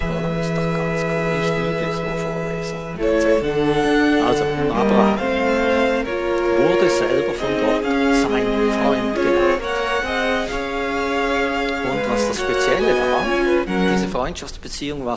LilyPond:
<<
  \new Staff \with { instrumentName = "violin" } { \time 4/4 \tempo 4 = 136 e''1~ | e''2~ e''8. cis''4 fis''16~ | fis''2~ fis''8. dis''4 f''16~ | f''4.~ f''16 cis''2~ cis''16~ |
cis''8. dis''4 f''4 dis''4~ dis''16~ | dis''8. cis''4 fis''2 f''16~ | f''1 | fis''4 gis''2 fis''4 | }
  \new Staff \with { instrumentName = "violin" } { \time 4/4 b'1~ | b'2~ b'8. a'4~ a'16~ | a'2~ a'8. ais'4 c''16~ | c''4.~ c''16 ais'2~ ais'16~ |
ais'8. gis'2.~ gis'16~ | gis'4.~ gis'16 cis''4 dis''4 cis''16~ | cis''2. b'4 | cis''4 dis''4 cis''8 b'8 ais'4 | }
  \new Staff \with { instrumentName = "viola" } { \time 4/4 gis'1~ | gis'2~ gis'8. e'4 d'16~ | d'2~ d'16 c'8 ais4 c'16~ | c'4.~ c'16 f'2~ f'16~ |
f'8. dis'4 cis'4 c'4~ c'16~ | c'8. f'4 ais'4 gis'4~ gis'16~ | gis'1 | fis'2 f'4 cis'4 | }
  \new Staff \with { instrumentName = "cello" } { \time 4/4 e1~ | e2~ e8. a4 d16~ | d8. d'4 d4 g4 a16~ | a4.~ a16 ais2~ ais16~ |
ais8. c'4 cis'4 gis4~ gis16~ | gis8. cis'8 c'8 ais4 c'4 cis'16~ | cis'2. gis4 | ais4 b4 cis'4 fis4 | }
>>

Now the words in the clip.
oder? Ist doch ganz cool. Ich liebe so Vorleser und Erzähler. Also, Abraham wurde selber von Gott sein Freund genannt. Und was das Spezielle war, diese Freundschaftsbeziehung war